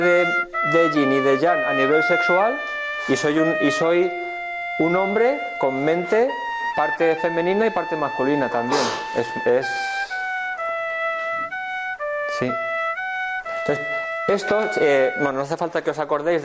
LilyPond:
\new Staff \with { instrumentName = "trumpet" } { \time 4/4 \tempo 4 = 125 f''4 e''4 d''4 dis''4 | f''4 d''2 dis''4 | f''1~ | f''4 ais''4 a''8 g''8 a''4~ |
a''1 | g''4 fis''4 e''2 | fis''4 d''4 e''4 fis''4 | e''2 fis''2 | }